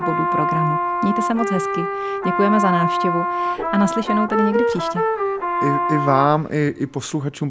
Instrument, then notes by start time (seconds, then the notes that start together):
trombone
0.00 F4
1.37 G4
2.22 F4
3.60 E4
4.06 F4
4.30 A4
4.52 A#4
4.77 E4
4.95 A4
5.17 G4
5.40 F4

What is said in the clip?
bodů programu. Mějte se moc hezky, děkujeme za návštěvu a naslyšenou tedy někdy příště. I, i vám, i, i posluchačům